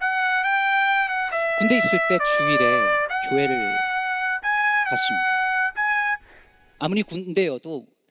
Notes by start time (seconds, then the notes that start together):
0.00 F#5
0.44 G5
1.08 F#5
1.31 E5
2.19 D5
3.09 F#5
4.42 G#5
4.85 F#5
5.75 G#5